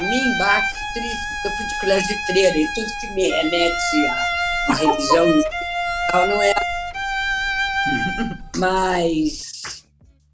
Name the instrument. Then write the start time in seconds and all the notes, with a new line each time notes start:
violin
0.00 G5
0.74 G#5
3.29 F5
4.75 D#5
5.51 F5
6.93 G5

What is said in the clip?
mim, bate triste, porque eu fui de colégio de freira e tudo que me remete à, à religião não é. Mas